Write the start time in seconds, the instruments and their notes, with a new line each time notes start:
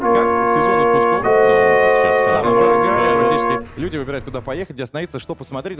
0.00 tuba A#3, trombone F4, horn A#4, trumpet C#5
1.23 tuba A3, trombone F#4, horn C5, trumpet D#5
2.42 tuba A#3, trombone F4, horn A#4, trumpet C#5